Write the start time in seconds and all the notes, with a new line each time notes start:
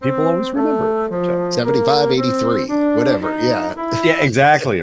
0.01 C4
0.56 A3
1.09 F3
1.63 A#3
2.16 C4
2.67 D4
3.20 D#4
3.76 E4